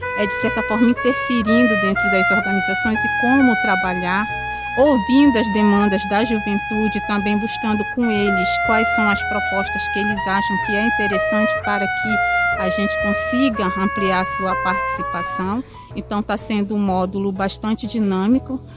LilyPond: \new Staff \with { instrumentName = "trumpet" } { \time 4/4 \tempo 4 = 124 b'2 cis''4 dis''4 | f''4 fis''4 gis''4 fis''4 | gis''2 ais''2 | gis''1~ |
gis''8 fis''8 f''2 fis''4 | gis''4 ais''4 gis''4 dis''4 | fis''4 f''4 dis''2 | cis''2 c''4 cis''4 | }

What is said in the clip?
é, de certa forma, interferindo dentro das organizações e como trabalhar ouvindo as demandas da juventude, também buscando com eles quais são as propostas que eles acham que é interessante para que a gente consiga ampliar a sua participação. Então, está sendo um módulo bastante dinâmico.